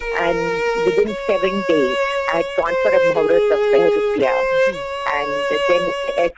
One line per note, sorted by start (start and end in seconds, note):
0.00 1.05 A#4
1.07 2.65 C#5
2.66 3.14 C5
3.14 4.20 G#4
4.21 4.72 C5
4.72 6.30 C#5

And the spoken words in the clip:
And within seven days, I had gone for a Muhurat of Behrupia. Gee. And then Mr. S.